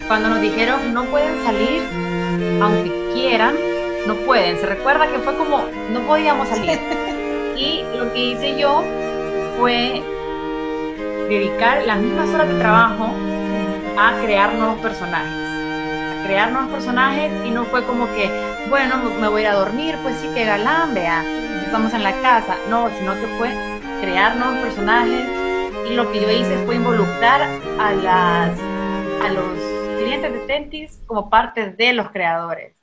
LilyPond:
<<
  \new Staff \with { instrumentName = "violin" } { \time 4/4 \tempo 4 = 63 g''4 f''4. dis''8 d''4~ | d''4 dis''4 f''2 | dis''2~ dis''8 ais'4 c''8~ | c''8 d''4 dis''4 f''4 g''8~ |
g''4. dis''4 f''4.~ | f''8 g''2.~ g''8 | gis''4 g''4 f''4 dis''4 | f''4 dis''4 cis''4 c''4 | }
  \new Staff \with { instrumentName = "violin" } { \time 4/4 ais'4 c''4 ais'8 a'8 ais'4~ | ais'8 gis'8 fis'4 b'4 ais'8 gis'8 | g'2.~ g'8 gis'8~ | gis'4. ais'4 c''8 ais'4~ |
ais'2~ ais'8 c''4 ais'8~ | ais'2. c''4~ | c''4 ais'4 gis'8 ais'8 c''4 | cis''4 g'8 gis'8 ais'8 g'8 gis'4 | }
  \new Staff \with { instrumentName = "viola" } { \time 4/4 dis'4 c'4 f'2~ | f'4 dis'2 d'4 | ais2~ ais8 dis'4.~ | dis'8 f'4 dis'4. d'8 dis'8~ |
dis'2.~ dis'8 d'8~ | d'8 dis'2.~ dis'8~ | dis'4 cis'8 dis'8 f'8 fis'8 gis'4~ | gis'4 ais4 dis'2 | }
  \new Staff \with { instrumentName = "cello" } { \time 4/4 dis'8 cis'8 a4 f4 ais4~ | ais4 b8 ais8 gis4 ais4 | dis2.~ dis8 gis8~ | gis8 g8 f8 g4 gis8 ais8 dis8~ |
dis4. g4 gis4 ais8~ | ais8 dis4. dis'8 d'8 c'8 ais8 | gis4 ais8 c'8 cis'4 gis8 fis8 | f8 cis8 dis8 f8 g8 dis8 gis4 | }
>>